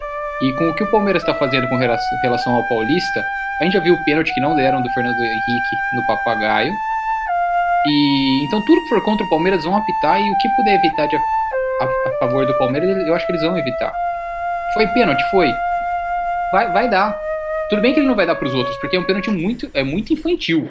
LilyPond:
\new Staff \with { instrumentName = "flute" } { \time 4/4 \tempo 4 = 99 d''2 e''4 fis''4 | g''2. fis''4 | g''2. a''4 | f''4 ais''2. |
a''4 g''4 a''4 c''4 | d''4 e''2 f''4~ | f''1 | dis''2 cis''2 | }